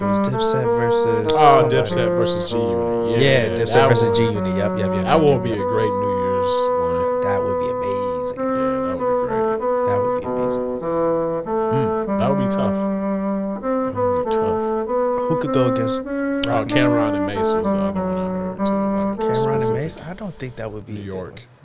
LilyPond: \new Staff \with { instrumentName = "bassoon" } { \time 4/4 \tempo 4 = 97 g8 a8 ais4 dis4 f4 | ais,2 ais4 fis4~ | fis4 b2.~ | b4. c'4 b8 a8 b8~ |
b8 b,4 e4 a4 g8~ | g2 c'8 b8 a4 | b4 c'4 cis'4 d'4 | a8 g8 fis4 g4 a4 | }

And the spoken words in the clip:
It was Dipset versus. oh, somebody. Dipset versus G Unit? Yeah, Yeah, Dipset that versus. G Unit. Yep, yep, yep. That yep, would yep, be yep. a great New Year's one. That would be amazing. Yeah, that would be great. That would be amazing. Mm, that would be tough. That would be tough. Who could go against Oh, Rock? Cam'ron and Mase was the other one I heard too. Like Cam'ron and Mase? I don't think that would be New York.